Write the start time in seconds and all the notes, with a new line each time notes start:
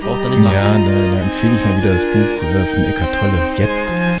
0.00 G3 G4 D#5 A#5
0.59 F4
0.86 A#3
1.20 C4 D#4 G#5
1.79 D4 F4 A#4
2.38 D#4 G5
2.99 C4 C5
3.60 G#3 G#5
3.89 F3